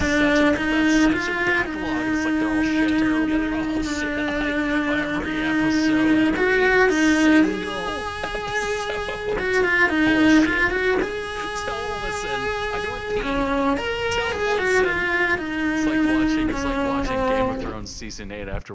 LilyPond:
\new Staff \with { instrumentName = "cello" } { \time 4/4 \tempo 4 = 109 d'4 dis'4 f'4 dis'4~ | dis'2. d'4~ | d'4. dis'2 fis'8~ | fis'8 dis'4 gis'2~ gis'8~ |
gis'4 fis'8 f'8 dis'4 f'8 fis'8 | gis'1 | cis'4 ais'4 gis'8 fis'8 f'4 | dis'2 cis'4 c'4 | }